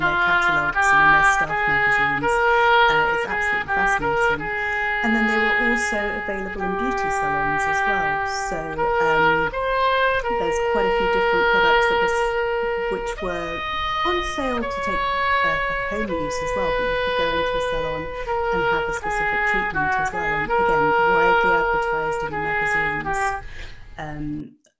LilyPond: \new Staff \with { instrumentName = "oboe" } { \time 4/4 \tempo 4 = 82 f'4 g'4 gis'4 ais'4~ | ais'8 gis'8 g'8 ais'8 gis'2~ | gis'4 g'2. | ais'4 c''4 ais'2~ |
ais'2 dis''2 | cis''2 b'2~ | b'4 ais'4 gis'4 fis'8 gis'8 | ais'2~ ais'8 gis'4 g'8 | }